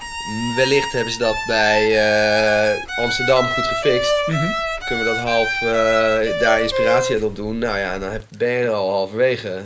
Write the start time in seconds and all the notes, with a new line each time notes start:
0.00 A#5
1.21 A5
1.89 G#5
2.88 F#5
3.36 E5
3.82 D5
4.31 E5
4.80 F#5
5.26 G5
5.73 E5
6.25 D5
6.70 C5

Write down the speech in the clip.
Mm, Wellicht hebben ze dat bij Amsterdam goed gefixt. Mhm. Kunnen we dat half eh, daar inspiratie uit op doen. Nou ja, dan heb, ben je er al halverwege.